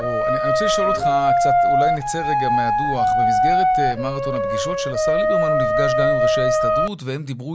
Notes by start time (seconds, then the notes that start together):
0.00 D#5
0.99 F5
1.99 G#5
2.95 F#5
3.94 C#5
4.93 D#5